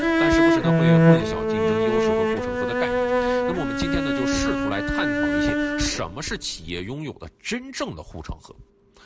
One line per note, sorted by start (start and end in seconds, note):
0.00 0.59 E4
0.63 1.20 E3
1.20 2.37 A3
2.37 3.55 B3
3.56 4.72 C#4
4.72 5.89 D4